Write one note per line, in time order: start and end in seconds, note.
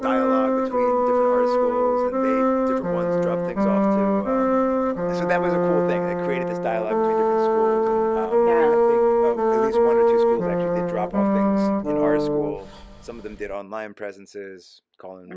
0.00 0.70 C4
0.70 2.10 B3
2.10 2.81 C4
2.82 3.52 F3
3.55 4.24 G3
4.24 4.94 C4
4.95 6.88 F3
6.88 8.29 A3
8.29 9.35 A#3
9.35 9.71 A3
9.71 10.38 A#3
10.38 11.09 F3
11.12 11.82 G3
11.82 12.53 D3